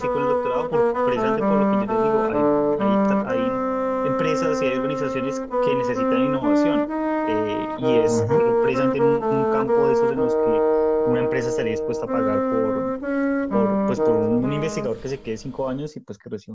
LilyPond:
\new Staff \with { instrumentName = "bassoon" } { \time 4/4 \tempo 4 = 129 b4. ais8 b8 a8 g4 | a4 d4 g4 c'4~ | c'2.~ c'8. b16~ | b8. c'4 d'4 dis'4~ dis'16~ |
dis'8. dis4 ais4 c'8 ais8 a16~ | a8. ais4 dis2~ dis16~ | dis2 c'2 | cis'4 g4 dis4 gis4 | }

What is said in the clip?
así con el doctorado, por, precisamente por lo que yo les digo, hay, hay, hay empresas y hay organizaciones que necesitan innovación, eh, y es Ujú. precisamente en un, un campo de esos en los que una empresa estaría dispuesta a pagar por, por, pues, por un, un investigador que se quede cinco años y pues que reciba